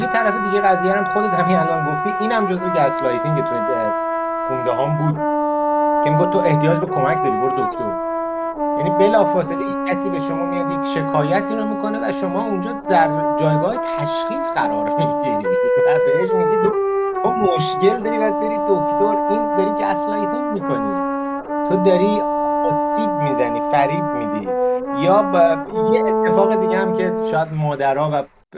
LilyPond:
\new Staff \with { instrumentName = "trombone" } { \time 4/4 \tempo 4 = 70 fis'2. e'4~ | e'2 d'2 | fis'4 e'4 d'4 cis'4~ | cis'2. d'4 |
e'4 d'4 b'4 a'8 g'8 | fis'4 d'2. | cis'4 d'2.~ | d'8 b8 cis'4 a2 | }